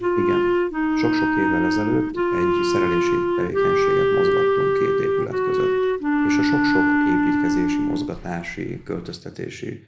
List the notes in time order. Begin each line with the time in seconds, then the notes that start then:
0.00 F4
0.70 D#4
2.14 F4
3.52 G4
5.28 F#4
5.99 D4